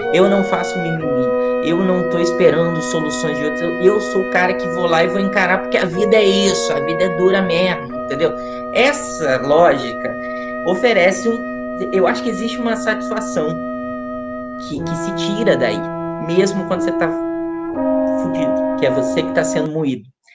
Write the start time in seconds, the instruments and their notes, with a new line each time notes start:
0.00 tuba A#3, trombone F#4, horn C#5, trumpet F#5
1.00 tuba B3, horn B4, trumpet D#5
5.92 tuba A#3, trumpet C#5, horn C#5
7.86 tuba B3, horn B4, trumpet D#5
14.76 tuba E3, trombone E4, trumpet G#5
16.75 tuba E4
17.73 tuba C4, trombone D#4, horn D#5